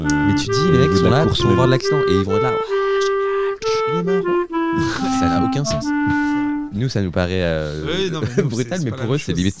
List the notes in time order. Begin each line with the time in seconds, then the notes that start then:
0.00 D4
0.45 G4
1.37 F4
1.80 G4
2.26 A4
2.67 G4
3.60 A4
4.04 G4
4.22 F4
4.49 E4
4.94 C4
5.61 A3
5.81 D4